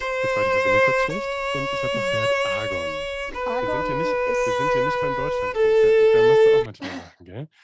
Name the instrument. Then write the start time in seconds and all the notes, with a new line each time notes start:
violin
0.00 C5
1.09 C#5
3.33 B4
5.54 A4